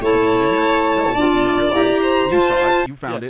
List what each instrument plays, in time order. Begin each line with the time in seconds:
0.00 tuba A3, clarinet E4, violin C#5 A5
1.14 tuba D4, clarinet F4, violin D5
1.72 tuba E4, clarinet G4, violin A#5
2.02 violin C5
2.30 clarinet F4, tuba F4, violin A5